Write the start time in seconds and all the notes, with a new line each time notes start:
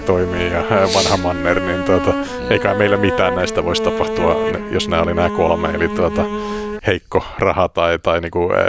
0.00 A3
1.16 C#4
2.26 B3
3.41 A3
4.55 G#3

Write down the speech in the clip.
toimii ja vanha manner, niin tuota, mm. eikä meillä mitään näistä voisi tapahtua, jos nämä oli nämä kolme, eli tuota, heikko raha tai, tai niin kuin